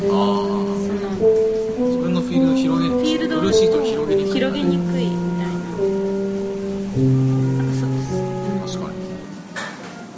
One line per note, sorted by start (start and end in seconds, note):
0.00 1.15 G3
1.19 1.76 A3
1.76 2.33 B3
2.33 2.89 C4
2.89 3.47 B3
3.49 4.07 A3
4.07 4.62 G3
4.62 5.77 F3
5.77 6.92 G3
6.95 8.08 C3
8.08 9.24 F#3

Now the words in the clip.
ああその自分のフィールドを広げフィールドをブルーシートを広げにくい広げにくい。みたいななんかそ、うん、確かに。